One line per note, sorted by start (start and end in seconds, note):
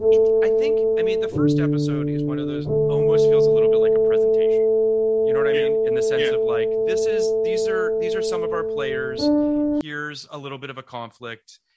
0.00 1.30 A3
1.34 2.65 D3
2.67 9.18 A3
9.18 9.81 D4